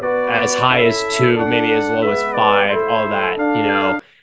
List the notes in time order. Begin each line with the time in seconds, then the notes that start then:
0.00 B3 F#4 B4 D5
0.68 C#4 E4 A4 E5
1.34 D4 F#5
2.01 G#3 B3 B4 E5
2.33 D5
2.68 A3 E4 A4 C5
3.36 D4 F5